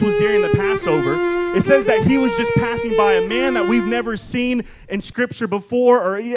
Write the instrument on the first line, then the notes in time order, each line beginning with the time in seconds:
violin
0.00 G#4
0.60 G4
0.81 F4
1.64 G4
1.84 A4
2.07 A#4
2.88 A4
3.29 F4